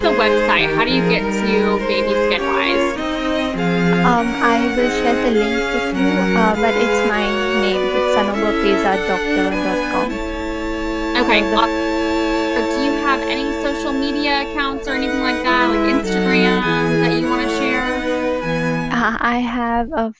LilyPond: <<
  \new Staff \with { instrumentName = "violin" } { \time 4/4 \tempo 4 = 101 c''4 ais'2 c''4 | cis''4 dis''4 f''4 fis''4~ | fis''4 f''4 fis''4 f''4 | fis''4 d''4 e''4 fis''4 |
gis''4 a''2.~ | a''1~ | a''4 fis''4 e''4 fis''4 | gis''4 fis''2 gis''4 | }
  \new Staff \with { instrumentName = "violin" } { \time 4/4 gis'4 g'8 gis'8 ais'4. gis'8 | g'8 f'8 dis'4 gis'4 ais'4 | gis'2 ais'4 b'4 | cis''4 b'4 a'2 |
b'4 cis''2.~ | cis''1~ | cis''4 b'2 a'4 | gis'4 cis''4 b'2 | }
  \new Staff \with { instrumentName = "viola" } { \time 4/4 dis'1 | cis'4 c'2 cis'4 | dis'4 cis'2 gis'4 | fis'2 e'4 d'4~ |
d'4 e'2.~ | e'1~ | e'4 dis'4 e'4 dis'4 | e'2 dis'4 b4 | }
  \new Staff \with { instrumentName = "cello" } { \time 4/4 gis4 dis8 f8 g4 gis4 | ais4 c'4 f4 ais4 | c'4 cis'4 fis4 gis4 | ais4 b4 cis'4 d'4 |
b4 a2.~ | a1~ | a2 gis4 fis4 | e4 a4 b4 e4 | }
>>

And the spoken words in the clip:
the website? How do you get to Baby Skin Wise? Um, I will share the link with you, uh, but it's my name. It's sanoberpezaddoctor.com. So Okay, the awesome. Or do you have any social media accounts or anything like that, like Instagram that you want to share? uh, I have a